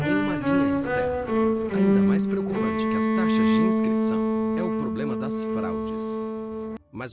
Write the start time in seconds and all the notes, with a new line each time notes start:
0.00 D4
0.41 C#4
0.84 B3
1.27 A3
1.69 G3
2.55 A3